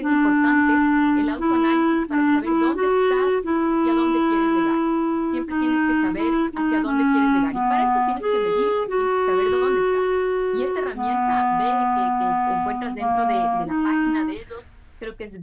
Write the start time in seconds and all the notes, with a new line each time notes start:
0.00 D4
1.37 E4
2.08 D4
2.42 E4
2.74 F#4
3.43 E4
5.46 D#4
6.14 E4
6.52 D#4
6.83 C#4
7.50 B3
8.19 G#4
8.87 F#4
10.94 B3
12.97 A#3
13.65 D#4